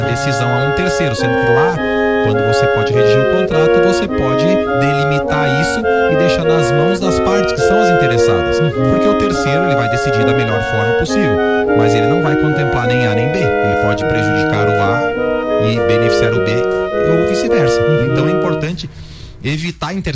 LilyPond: <<
  \new Staff \with { instrumentName = "clarinet" } { \time 4/4 \tempo 4 = 103 f''2 g''4 gis''4 | f''4 dis''4 cis''4 dis''4 | f''4 fis''4 f''8 dis''8 cis''4 | dis''4 f''4 cis''4 dis''4 |
f''2 fis''4 gis''8 fis''8 | f''4 fis''2 f''4 | fis''4 f''4 dis''4 d''4 | dis''2 d''4 dis''4 | }
  \new Staff \with { instrumentName = "clarinet" } { \time 4/4 cis''2. dis''4 | cis''4 c''4 ais'4 gis'4~ | gis'4 ais'4 c''4 ais'4 | a'8 ais'8 c''4 ais'4 gis'4~ |
gis'4 cis''2 dis''4 | ais'2 b'2 | ais'4 b'8 ais'4 gis'8 ais'4~ | ais'4 b'4 ais'2 | }
  \new Staff \with { instrumentName = "horn" } { \time 4/4 gis'2 ais'4 gis'4~ | gis'4. fis'8 f'4 dis'4 | cis'2 c'4 f'4 | fis'4 f'2 dis'4 |
cis'4 gis'4 ais'4 gis'4~ | gis'4 fis'8 f'8 dis'2~ | dis'4. d'8 dis'4 f'4 | fis'4 f'2 fis'4 | }
  \new Staff \with { instrumentName = "tuba" } { \time 4/4 cis4 cis'4 c'8 ais8 c'4 | cis'4 gis4 ais4 c'4 | cis'4 ais4 a4 ais4 | c'8 ais8 a4 ais4 c'4 |
cis'4. c'16 cis'16 ais4 c'4 | d'4 dis'8 cis'8 b8 ais8 gis4 | dis4 gis8 ais8 b4 ais8 gis8 | fis4 gis4 ais4 dis4 | }
>>